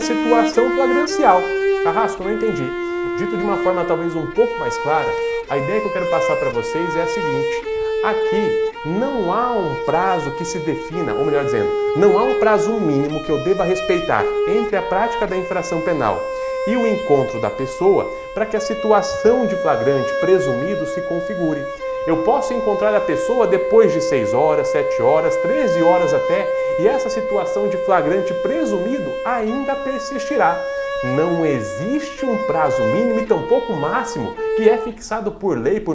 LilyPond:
\new Staff \with { instrumentName = "violin" } { \time 4/4 \tempo 4 = 55 dis'8 f'8 g'4 f'2 | ais'4 c''4 ais'4 a'4 | ais'2 gis'2 | dis''4 gis'8 ais'8 c''2~ |
c''4 cis''2. | c''1~ | c''2. cis''4~ | cis''4. c''4 ais'4 a'8 | }